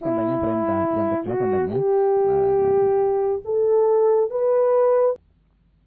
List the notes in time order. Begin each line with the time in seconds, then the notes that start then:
0.01 E4
1.25 F#4
1.71 G4
3.44 A4
4.30 B4